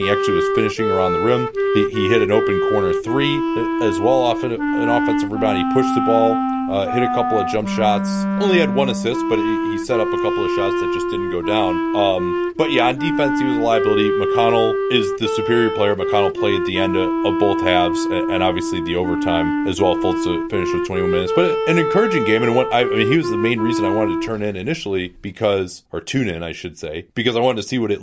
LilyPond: \new Staff \with { instrumentName = "clarinet" } { \time 4/4 \tempo 4 = 79 g'4 a'4 g'8 fis'8 g'4 | e'2 d'4 c'4~ | c'4 b4 g2 | e'4 f'2 e'4 |
f'8 e'8 d'4 g'2 | a'4 g'8 f'8 e'2~ | e'4 d'4 e'4 f'8 g'8 | a'2 g'8 f'8 e'4 | }